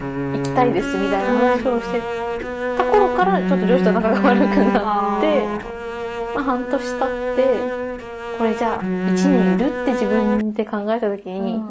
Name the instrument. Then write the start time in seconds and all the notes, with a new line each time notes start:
cello
0.00 C#3
0.80 C#4
1.20 B3
1.60 A#3
2.42 B3
3.20 F#3
4.01 G3
4.80 G#3
5.61 A#3
6.40 B3
7.99 A#3
8.81 F#3
9.59 B3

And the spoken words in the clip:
行きたいですみたいな話をしてた頃から、ちょっと上司と仲が悪くなって、あまあ半年経って、これじゃあ1年いるって自分で考えた時うん。